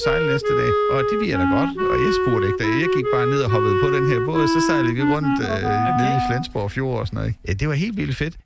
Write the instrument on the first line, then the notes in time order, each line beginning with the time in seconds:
clarinet
0.00 A#4
0.41 G#4
1.29 C#4
1.75 F#4
2.59 E4
2.81 F#4
3.01 G#4
3.46 F#4
4.30 E4
4.95 D4
5.18 C#4
5.41 A3 B3
5.61 B3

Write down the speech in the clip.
sejle næste dag. Og det ville jeg da godt, og jeg spurgte ikke da. Jeg gik bare ned og hoppede på den her båd, og så sejlede vi rundt øh, okay. nede i Flensborg Fjord og sådan noget. Ja, det var helt vildt fedt.